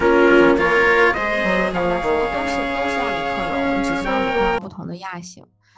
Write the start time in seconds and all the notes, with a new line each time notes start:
0.00 A#3 C#4 F4 A#4
0.57 F4 A#4 C#5
1.13 G#3 G#4 C5 D#5
1.43 F#3
1.72 F3 C#5 F5
2.02 D#3
2.29 C#3
3.48 C#4
4.04 C4 A#4 G5
4.32 A#3